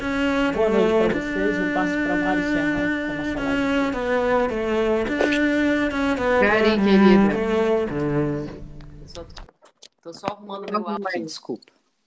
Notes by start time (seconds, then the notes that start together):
0.00 C#4
0.53 A3
1.12 D4
3.37 C#4
3.93 B3
4.49 A3
5.07 D4
5.91 C#4
6.17 B3
6.49 A3
6.77 G3
7.30 A3
7.89 D3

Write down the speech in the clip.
Boa noite para vocês. Eu passo para Mário encerrar a nossa live de hoje. Karen, querida. Estou só, arrumando meu áudio, desculpa.